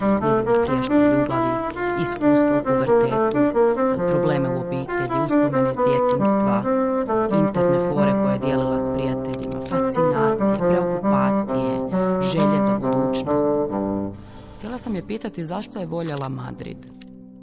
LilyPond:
\new Staff \with { instrumentName = "bassoon" } { \time 4/4 \tempo 4 = 136 g8 a8 ais8 c'8 d'4 e'4 | f'4 d'4 c'8 ais8 a8 d'8 | ais8 c'8 f2 f'8 e'8 | d'8 c'8 b4 g4 c'4 |
a8 g8 f4 g4 c4~ | c2 c'8 b8 a8 g8 | f4 g4 c4 fis4 | g4 c4 d4 g,4 | }